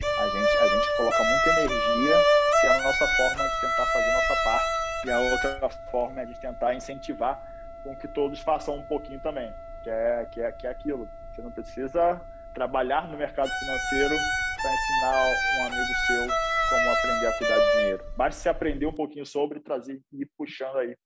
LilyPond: \new Staff \with { instrumentName = "violin" } { \time 4/4 \tempo 4 = 107 d''2 e''4 d''4~ | d''8 e''8 fis''4 e''2~ | e''4 fis''4 e''2~ | e''1~ |
e''1~ | e''1 | fis''2 a''4 g''4 | fis''4 e''2 d''4 | }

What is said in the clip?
a, gente, a gente coloca muita energia, que é a nossa forma de tentar fazer nossa parte. E a outra forma é de tentar incentivar com que todos façam um pouquinho também que é, que é, que é aquilo. Você não precisa trabalhar no mercado financeiro para ensinar um amigo seu como aprender a cuidar de dinheiro. Basta você aprender um pouquinho sobre, trazer e ir puxando aí.